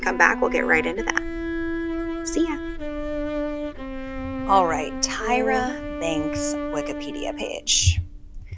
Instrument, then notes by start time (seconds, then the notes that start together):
viola
0.00 B3
0.98 E4
2.79 D4
3.76 C4
5.19 A3
5.65 D4